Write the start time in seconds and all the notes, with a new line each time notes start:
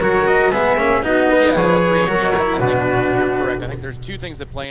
0.00 F#3 F#4 A#4 C#5
0.27 D#5
0.50 G#3 B3 G#4 E5
0.76 A#3 C#4
1.02 B3 D#4 F#4 D#5
1.29 B4
1.55 F3 G#4 C#5
2.07 F#3 F#4 A#4
2.37 E4
2.59 B2 D4 F#4 B4